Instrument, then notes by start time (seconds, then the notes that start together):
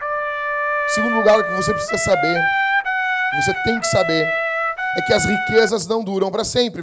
trumpet
0.00 D5
1.87 E5
2.12 F5
2.35 G5
2.84 F#5
3.31 G5
3.55 F#5
3.81 E5
4.77 F#5